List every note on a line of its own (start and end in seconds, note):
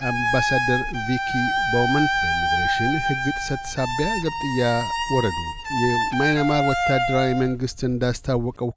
0.00 0.93 G#5
0.93 3.76 G5
3.76 4.23 A5
4.25 5.64 A#5
5.64 6.12 A5
6.12 6.36 G5
6.36 7.54 F5